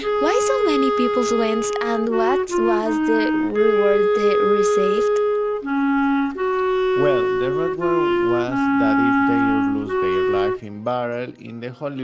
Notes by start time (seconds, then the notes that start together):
0.00 G#4
2.09 F#4
2.48 F4
2.81 D#4
3.51 G#4
5.62 C#4
6.34 F#4
7.77 F4
8.46 C#4
9.85 F#4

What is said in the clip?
why so many people went and what was the reward they received? Well, the reward was that if they lose their life in battle in the Holy